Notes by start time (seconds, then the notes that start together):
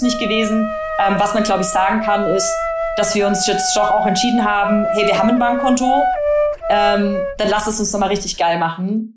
0.00 D#5
1.96 E5
3.17 F#5
4.59 E5
5.36 C#5
5.77 F#5
6.15 D5
6.60 E5
6.99 C#5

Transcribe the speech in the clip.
nicht gewesen. Ähm, was man, glaube ich, sagen kann, ist, dass wir uns jetzt doch auch entschieden haben, hey, wir haben ein Bankkonto, ähm, dann lass es uns doch mal richtig geil machen.